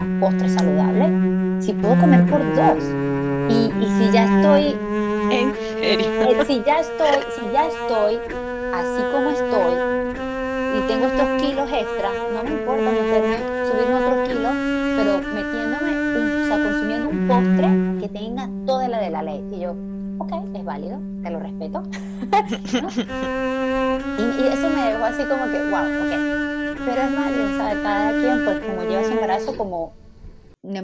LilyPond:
\new Staff \with { instrumentName = "cello" } { \time 4/4 \tempo 4 = 65 fis2 f8 dis8 cis4 | g4 gis4 a4 ais4~ | ais4 b2 c'4~ | c'8 ais4 a4 b4 cis'8~ |
cis'8 d'2 fis4 g8~ | g1~ | g4 c'4 cis'4 d'4~ | d'4 cis'4 d'4 a4 | }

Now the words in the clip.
postre saludable, si puedo comer por dos. Y, y si ya estoy... ¿En serio? Eh, si ya estoy, si ya estoy así como estoy y tengo estos kilos extra, no me importa meterme, subirme otro kilo pero metiéndome, un, o sea, consumiendo un postre que tenga toda la de la ley. Y yo, ok, es válido, te lo respeto. y, eso me dejó así como que, wow, ok, pero es válido, o sea, cada quien, pues como lleva su embarazo, como lo